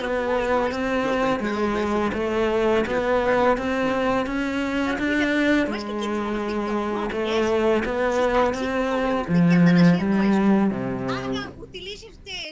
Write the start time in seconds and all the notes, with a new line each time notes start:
0.00 B3
0.71 C4
1.40 G#3
2.13 A3
2.86 B3
3.57 C4
4.26 C#4
4.98 D4
5.67 G#3
7.12 A3
7.85 B3
8.54 C4
9.28 F3
9.99 G3
10.70 C3